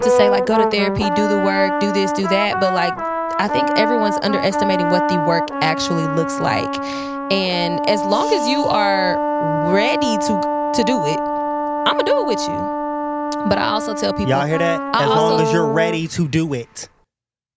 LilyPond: \new Staff \with { instrumentName = "trombone" } { \time 4/4 \tempo 4 = 120 b4 a8 g8 d'2~ | d'8 e'8 fis'4 e'4 d'4~ | d'8 cis'8 d'2 cis'4~ | cis'2. d'4~ |
d'1~ | d'1~ | d'1~ | d'4 cis'4 a2 | }